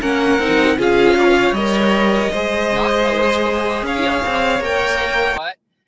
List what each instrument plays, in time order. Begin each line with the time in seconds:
0.00 cello A#3, viola C#4, violin A#4 F#5
0.38 cello C4, viola D#4
0.77 cello C#4, viola F4, violin G#4 F5
1.19 violin C#5
1.52 cello G3, viola A#4, violin D#5
2.31 cello G#3, viola G#4, violin C5
3.82 cello C#4, violin C#5 F5
4.26 cello C4
4.60 cello A#3, viola A#4, violin G5